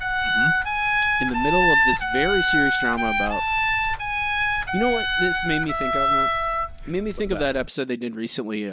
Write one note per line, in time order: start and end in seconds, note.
0.00 0.65 F#5
0.65 1.31 G#5
1.33 2.00 A5
2.00 2.96 F#5
2.96 3.30 G5
3.30 3.96 A5
3.99 4.65 G#5
4.66 5.66 F#5
5.68 6.68 E5